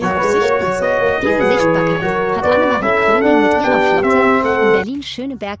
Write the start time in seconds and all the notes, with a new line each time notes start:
0.00 F#3 F#4 A#4 C#5
0.17 G#3 B4
0.39 A#3 C#5
0.60 F#3
0.80 B3 D#5
0.99 A#3
1.19 G#3 G#4 B4
1.39 F#3 F#5
1.59 E3 C#5
2.01 F#3 F#4 A#4
2.41 B3 B4 D5
2.81 C#4 E4 A4 E5
3.21 D4 F#5
3.63 B3 G4 G5
4.02 C4 E5
4.42 A3 A4 F#5